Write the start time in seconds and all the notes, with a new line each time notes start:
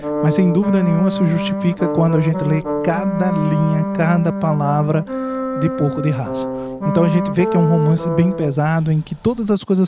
0.00 D3
0.61 G3
1.77 D3
2.05 E3
2.32 F#3
2.63 D3
2.92 G3
5.05 C4
6.22 C3
6.79 G3
7.36 A3
7.95 E3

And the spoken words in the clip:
mas sem dúvida nenhuma se justifica quando a gente lê cada linha, cada palavra de Porco de Raça. Então a gente vê que é um romance bem pesado, em que todas as coisas